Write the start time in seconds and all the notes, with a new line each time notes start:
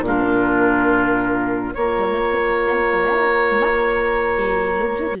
0.00 A#2 D4
0.06 F4 A#4
1.74 A#3 F4 C#5 A#5